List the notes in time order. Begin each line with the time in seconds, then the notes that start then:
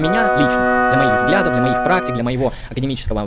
0.00 B2 B3 F#4 D#5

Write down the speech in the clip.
меня лично, для моих взглядов, для моих практик, для моего академического